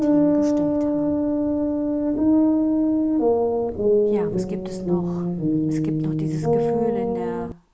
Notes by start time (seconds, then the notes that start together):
0.00 D4
2.16 D#4
3.19 A#3
3.77 G#3
4.32 F#3
4.85 F3
5.38 D#3
6.42 A#3